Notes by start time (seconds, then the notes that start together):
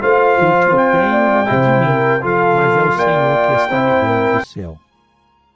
0.00 A3 F4 C5 F5
0.37 F3
0.71 C4
0.77 G5
1.11 D5
1.46 C3 E4 C5
1.85 A#4
2.21 F3 F4 A4 F5
2.95 A#3 D5 G5
3.69 C4 E4 C5
4.05 A#4